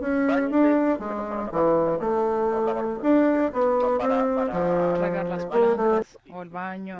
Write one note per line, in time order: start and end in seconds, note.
0.00 0.50 C#4
0.50 0.99 D4
0.99 1.49 G#3
1.52 2.00 E3
2.00 3.00 A3
3.02 3.52 D4
3.52 4.00 B3
4.00 4.50 C4
4.52 5.51 F3
5.51 5.76 A#3
5.76 6.01 A3